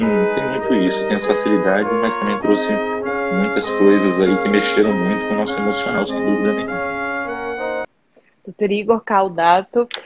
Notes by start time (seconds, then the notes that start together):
0.00 G#3 D#4 G#4 B4
0.60 G3 A#4 D#5
1.19 G#3 G#4 B4
1.80 A#3 F4 A#4 C#5
2.41 C4 D#4 G#4 D#5
3.00 C#4 F5
3.62 G#3 C4 D#5
4.24 A#3 C#4 F5
4.82 C4 D#4 D#5
5.46 C#4 F5
6.07 G#3 C4 D#5
6.67 C#4 F5
7.25 A#3 A#4 F#5
7.57 D#4 C5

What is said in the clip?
tem muito isso, tem as facilidades, mas também trouxe muitas coisas aí que mexeram muito com o nosso emocional, sem dúvida nenhuma. Doutor Igor Caldato,